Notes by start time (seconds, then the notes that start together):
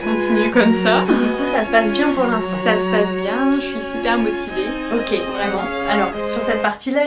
0.00 G#3 F4 B4 G#5
0.51 F#3 F#4 A#4 A#5
1.05 B3 D#5 G#5
1.62 C#4 F4 C#5
2.16 F#3 F#4 A#5
3.25 C#4 G#5
3.92 F4
4.48 C4 D#4 D#5
5.04 G#4
5.33 F#5
5.57 C#4 C#5 F5
6.12 G#3 C5 D#5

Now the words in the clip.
continue comme ça. Du coup, ça se passe bien pour l'instant. Ça se passe bien, je suis super motivée. Ok, vraiment. Alors, sur cette partie-là,